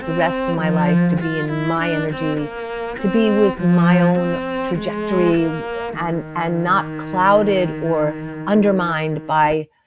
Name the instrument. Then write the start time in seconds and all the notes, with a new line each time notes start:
cello
0.00 C4
0.58 F3
1.20 F4
1.48 E4
1.78 D4
2.12 C4
2.37 A#3
2.97 C4
3.58 F3
4.15 C4
4.75 G#3
5.35 A#3
5.93 D#3